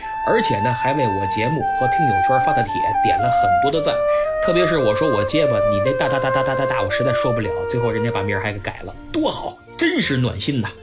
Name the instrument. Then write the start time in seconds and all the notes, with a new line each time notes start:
flute
0.00 A5
1.59 G5
2.67 A5
2.93 G5
3.18 F5
3.73 D5
4.23 D#5
4.77 C5
5.31 D5
5.84 C5
6.88 D5
7.42 A#4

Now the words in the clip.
而且呢，还为我节目和听友圈发的帖点了很多的赞，特别是我说我结巴，你那哒哒哒哒哒哒哒，我实在说不了，最后人家把名还给改了，多好，真是暖心呐！